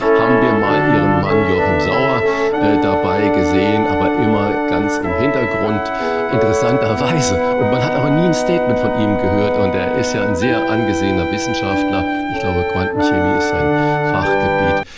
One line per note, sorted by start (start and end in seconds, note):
0.00 0.64 A3
0.00 0.62 C#4
0.00 0.61 E4
0.00 1.24 A4
0.61 1.26 D3
0.61 1.26 D4
0.61 0.93 F#4
0.95 1.24 F4
1.24 1.56 A3
1.24 1.56 C#4
1.24 5.98 A4
1.24 2.51 E5
1.56 1.87 B3
1.56 1.88 D4
1.89 2.20 C#4
1.89 2.23 E4
2.20 2.52 A3
2.20 2.51 C#4
2.51 5.04 D4
2.51 5.05 D4
2.51 5.03 F#5
5.03 5.99 C#4
5.03 7.58 E4
5.03 5.66 E5
5.66 10.40 F#5
5.99 6.31 B3
5.99 6.30 G#4
6.30 6.95 A3
6.30 6.93 C#5
6.95 10.42 B3
6.95 12.31 B4
7.60 10.42 D#4
10.40 12.94 E4
10.40 11.68 E4
10.40 12.93 G5
11.68 12.32 D4
12.31 12.94 C#4
12.31 14.21 A4
12.94 13.57 D4
12.94 14.83 D4
12.94 14.22 F#5
13.59 14.22 D3
14.22 14.83 G3
14.22 14.83 B4
14.22 14.83 G5